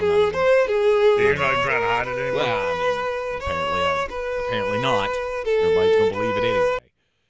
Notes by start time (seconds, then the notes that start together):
0.00 G#4
0.33 C5
0.67 G#4
1.36 C#5
1.69 A#4
2.03 B4
3.40 C#5
4.09 B4
5.44 A4
6.13 B4